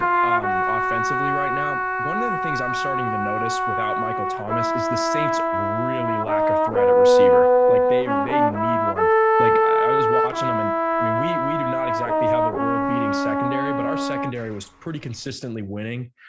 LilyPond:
\new Staff \with { instrumentName = "trombone" } { \time 4/4 \tempo 4 = 134 f'4 fis'2.~ | fis'1~ | fis'2 e'2~ | e'2 dis'4 b4~ |
b2 cis'8 d'8 e'4 | a'2. e'4~ | e'2. dis'4 | cis'1 | }